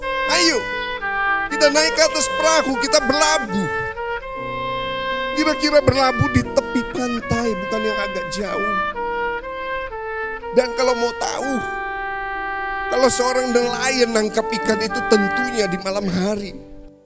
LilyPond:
\new Staff \with { instrumentName = "oboe" } { \time 4/4 \tempo 4 = 121 c''4 b'4 g'4 a'8 ais'8 | c''4. ais'16 a'16 g'4 a'4 | ais'8 c''2.~ c''8 | d''4 ais'4 dis''8 cis''8 c''4~ |
c''4 d''4 ais'4 c''4 | a'4 ais'2 g'4~ | g'1~ | g'4 a'4 g'2 | }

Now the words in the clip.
ayo kita naik ke atas perahu, kita berlabuh. Kira-kira berlabuh di tepi pantai, bukan yang agak jauh. Dan kalau mau tahu, kalau seorang nelayan nangkap ikan itu tentunya di malam hari.